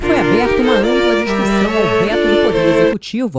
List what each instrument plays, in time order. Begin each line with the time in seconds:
0.01 cello A#2, viola D4, violin F4 A#4
0.41 cello A#3, viola D#4, violin G4
0.60 violin A4 C5
0.81 viola F4, violin A#4 D5
1.25 cello G3, viola G4, violin E5
1.47 viola A#4, violin D5
1.66 cello A3, viola A4, violin C#5
2.08 cello D4, viola F4, violin A4 D5
2.51 cello A3, viola E4, violin C5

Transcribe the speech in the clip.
foi aberta uma ampla discussão ao veto do Poder Executivo